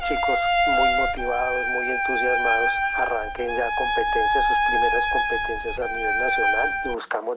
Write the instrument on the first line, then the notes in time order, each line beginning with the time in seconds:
violin
0.00 F5
1.16 G5
3.46 G#5
5.81 G5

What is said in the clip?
chicos muy motivados, muy entusiasmados arranquen ya competencias, sus primeras competencias a nivel nacional y buscamos